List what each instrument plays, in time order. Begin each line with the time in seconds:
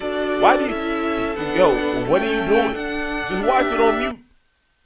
0.00 cello D4, viola F#4, violin A4 D5
0.67 cello C#4, viola E4, violin E5
1.35 cello B3, viola D4, violin F#5
2.07 cello A3, viola C#4, violin G5
2.72 cello D4, viola D4, violin F#5
3.42 violin G4 E5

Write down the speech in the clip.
Why do you, yo, what are you doing? Just watch it on mute.